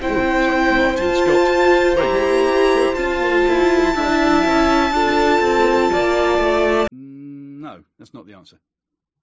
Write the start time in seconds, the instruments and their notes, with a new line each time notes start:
0.00 cello C4, viola E4, violin C5 G5
0.96 cello F4, viola F4, violin A5
1.96 cello E4, viola G4, violin A#5
2.94 viola F4, cello F4, violin A5
3.47 cello E4
3.93 cello D4, viola E4, violin E5
4.45 cello C#4
4.90 cello D4, viola F4, violin A4
5.40 cello C4
5.92 cello A#3, violin D5
6.38 cello A3